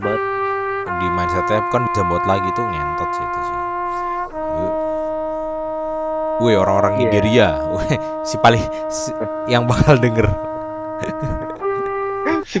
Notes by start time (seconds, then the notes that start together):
0.02 G4
0.86 F4
4.30 D#4
11.60 G4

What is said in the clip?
banget. di mindsetnya kan bisa buat lagi tuh ngentot sih itu sih itu Wih orang-orang Iya. Nigeria, Wih, si paling si- yang bakal denger. si